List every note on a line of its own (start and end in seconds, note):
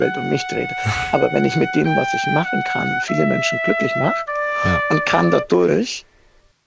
0.00 1.84 F#5
1.85 2.44 G5
2.44 3.05 F#5
3.07 4.26 E5
4.26 5.49 D5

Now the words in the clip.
Welt um mich dreht. Aber wenn ich mit dem, was ich machen kann, viele Menschen glücklich mache ja. und kann dadurch